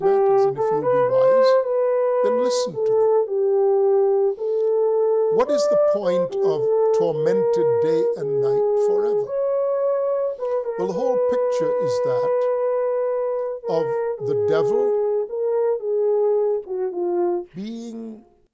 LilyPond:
\new Staff \with { instrumentName = "horn" } { \time 4/4 \tempo 4 = 110 g'4 a'8 b'8 c''4 b'4~ | b'4 a'4 g'2 | a'2 d''4 c''8 g'8 | a'4 ais'2 gis'4~ |
gis'4 cis''2 b'8 ais'8 | b'1~ | b'4 ais'4 gis'2 | ais'4 gis'4. fis'8 f'4 | }